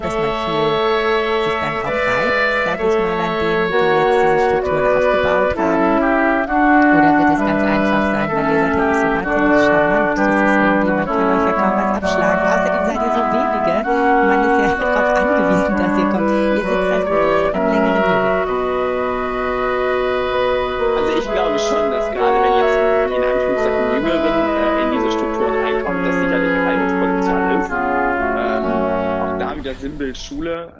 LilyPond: <<
  \new Staff \with { instrumentName = "flute" } { \time 4/4 \tempo 4 = 65 e''1 | fis''4 d''4 e''4 fis''4 | e''2 d''4 b'4 | cis''4 d''4 e''4 fis''4 |
d''4 cis''8 b'8 d''4 e''4 | dis''2. e''4 | fis''8 e''8 dis''4 e''8 dis''8 cis''4~ | cis''8 b'8 a'4 gis'8 fis'4. | }
  \new Staff \with { instrumentName = "oboe" } { \time 4/4 cis''2 d''4 cis''4~ | cis''4 b'4 a'8 g'8 fis'4 | b'4 a'8 g'8 fis'4 g'8. fis'16 | e'4 fis'4 e'4 fis'4~ |
fis'4. b'4 cis''8 ais'4 | b'1 | cis''4 b'2~ b'8 a'8 | gis'4. fis'8 f'4 cis'4 | }
  \new Staff \with { instrumentName = "clarinet" } { \time 4/4 a'2 b'4 a'4 | fis'2 e'4 d'4~ | d'4 cis'4 d'2 | cis'8 b8 a4 b4 cis'4 |
b8 cis'8 d'8 e'8 fis'8 g'8 cis'8 fis'8~ | fis'2. gis'4 | fis'2 e'4. fis'8 | cis'2 b8 a4. | }
  \new Staff \with { instrumentName = "bassoon" } { \time 4/4 a2 gis4 a4 | ais4 b4 cis'4 d'4 | g4 a4 d4 g4 | a8 g8 fis4 gis4 ais4 |
b4 g4 fis8 e8 fis4 | b,2 b8 ais8 gis4 | ais4 b8 a8 gis4 a4 | f4 fis4 cis4 fis,4 | }
>>